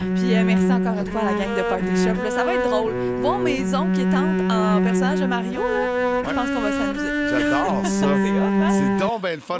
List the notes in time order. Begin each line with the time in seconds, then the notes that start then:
0.00 F#3
1.10 G#3
1.43 A#3
1.80 F#3
2.15 B3
2.86 B2
3.56 F#3
5.53 B3
6.25 C#4
6.94 D4
7.67 G3